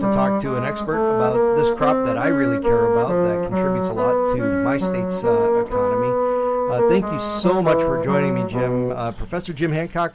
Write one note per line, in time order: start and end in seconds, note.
0.00 0.42 G3
0.42 0.86 G#3
0.91 1.32 A3
1.32 1.75 A#3
1.79 2.17 C4
2.17 2.61 C#4
2.63 3.06 A#3
3.06 3.50 F3
3.50 3.93 F#3
3.95 4.37 B3
4.37 4.79 C#4
4.79 5.21 F#3
5.21 5.65 A#3
5.69 6.76 B3
6.76 6.98 A#3
7.01 7.42 G#3
7.42 7.62 F#3
7.62 8.06 E3
8.06 8.49 F#3
8.51 8.95 B2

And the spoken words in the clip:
to talk to an expert about this crop that I really care about that contributes a lot to my state's uh, economy. Uh, thank you so much for joining me, Jim. Uh, Professor Jim Hancock